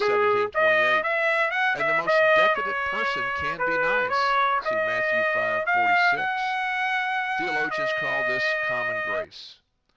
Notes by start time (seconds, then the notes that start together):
0.00 G#4
0.54 D#5
1.03 E5
1.50 F#5
1.78 E5
2.06 D#5
2.55 C#5
3.58 B4
4.09 C#5
4.64 D#5
5.65 F5
6.17 F#5
7.70 D#5